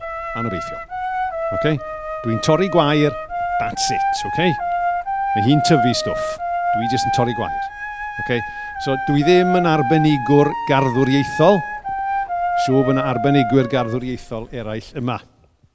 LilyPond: \new Staff \with { instrumentName = "flute" } { \time 4/4 \tempo 4 = 137 e''2 fis''4 e''4 | dis''2.~ dis''8 f''8~ | f''8 g''4 gis''4 f''4 g''8~ | g''8 f''4 dis''4 f''4 g''8~ |
g''8 gis''8 g''8 gis''2~ gis''8 | g''4 f''4 g''4 gis''4 | ais''4 gis''2 g''4 | f''4 dis''4 f''4 cis''4 | }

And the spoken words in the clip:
anobeithiol. Okay? Dwi'n torri gwair, that's it, okay? Mae hi'n tyfu stwff, dwi jyst yn torri gwair. Okay? So dwi ddim yn arbenigwr garddwriaethol, siw bod yna arbenigwyr garddwriaethol eraill yma.